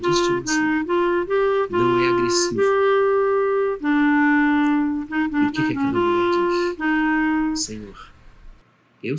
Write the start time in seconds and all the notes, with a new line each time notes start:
0.00 F4
0.43 D#4
0.85 F4
1.26 G4
1.69 F4
2.54 G4
3.80 D4
5.08 D#4
5.30 D4
5.52 D#4
5.72 C#4
5.92 F4
6.77 D#4